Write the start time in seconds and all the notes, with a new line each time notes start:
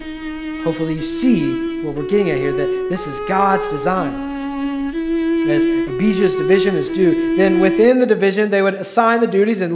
0.00 D#4
0.97 E4
1.96 F#4
2.95 G#4
3.96 C#4
4.93 E4
5.87 F#4
6.88 E4